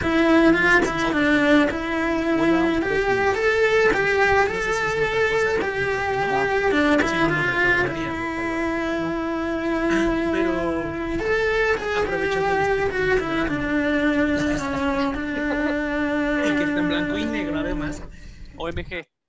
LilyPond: \new Staff \with { instrumentName = "cello" } { \time 4/4 \tempo 4 = 107 e'4 f'8 e'8 d'4 e'4~ | e'4 g'4 a'4 g'4 | a'2 g'2 | d'8 e'8 f'4 e'2~ |
e'1 | a'4 gis'8 g'4. fis'8 e'8 | d'2 cis'4 d'4~ | d'1 | }